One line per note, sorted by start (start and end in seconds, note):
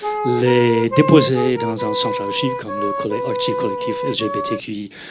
0.01 0.43 G#4
0.43 0.87 A#4
0.90 1.31 C5
1.31 1.53 G#4
1.53 1.75 A#4
1.76 2.64 B4
2.65 3.07 C#5
3.07 4.16 B4
4.16 4.60 C#5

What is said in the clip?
les déposer dans un centre archive comme le collectif LGBTQI